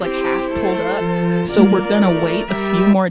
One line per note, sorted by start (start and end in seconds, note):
0.00 0.48 C4
0.00 0.98 E4
0.00 0.50 G4
0.00 1.48 C5
0.49 0.98 A3
0.49 1.47 A4
0.98 1.47 F3
0.98 2.45 F4
1.47 1.96 A#3
1.47 2.93 A#4
1.47 2.46 D5
1.98 2.47 A3
2.47 2.93 G3
2.47 2.93 G4
2.47 2.93 E5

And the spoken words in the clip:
like half pulled up so Mhm. we're gonna wait a few more